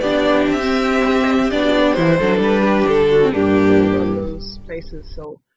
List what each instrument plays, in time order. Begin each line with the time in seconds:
0.00 cello B3, viola D4, violin G4 D5
0.48 cello C4, violin E5
0.61 viola C4
1.50 cello B3, viola D4, violin D5
1.93 cello E3, viola E4, violin C5
2.18 cello F#3, viola D4, violin A4
2.38 cello G3, violin B4
2.62 violin G4
2.87 cello D3, violin A4
3.10 violin F#4
3.23 viola C4
3.32 cello G2, viola A#3, violin D4 G4